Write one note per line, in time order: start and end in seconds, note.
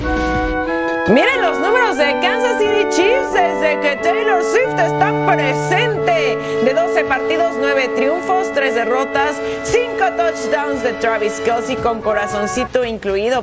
0.00 0.65 D#4
0.00 0.66 F#4
0.00 1.32 B4
0.00 0.66 F#5
0.65 1.30 E4
0.65 1.31 E4
0.65 1.31 G#5
1.31 1.97 C#4
1.31 1.97 F#4
1.31 1.96 A#4
1.31 1.95 F#5
1.95 2.63 B3
1.95 3.95 D4
1.95 2.62 B4
1.95 2.61 G5
2.64 3.30 A3
2.64 3.29 F#4
2.64 3.30 F#5
3.29 3.96 G3
3.29 3.95 B4
3.29 4.63 E5
3.98 4.62 A3
3.98 4.61 C#4
3.98 12.67 A4
4.61 5.94 D3
4.61 5.93 D4
4.61 5.95 F#5
5.94 12.67 A3
5.94 12.04 C#4
5.94 12.01 E5
12.01 12.67 F#4
12.01 12.67 C#5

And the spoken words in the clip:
Miren los números de Kansas City Chiefs desde que Taylor Swift está presente. De 12 partidos, 9 triunfos, 3 derrotas, 5 touchdowns de Travis Kelsey con corazoncito incluido.